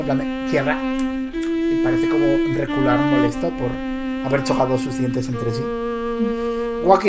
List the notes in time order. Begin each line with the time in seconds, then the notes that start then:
0.00 C4
1.33 E4
2.67 D4
3.32 C4
5.33 A#3